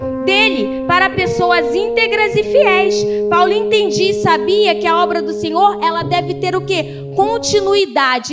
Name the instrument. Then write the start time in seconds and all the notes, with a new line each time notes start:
tuba
0.00 C4
1.18 A#3
2.39 G#3
6.01 C#3
7.20 C#4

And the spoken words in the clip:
dele para pessoas íntegras e fiéis. Paulo entendia e sabia que a obra do Senhor, ela deve ter o quê? Continuidade.